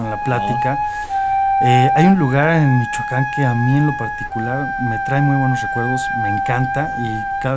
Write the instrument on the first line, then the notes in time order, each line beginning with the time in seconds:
flute
0.00 G#5
1.07 G5
2.14 G#5
4.30 G5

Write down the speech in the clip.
en la plática. Eh, hay un lugar en Michoacán que a mí en lo particular me trae muy buenos recuerdos, me encanta y cada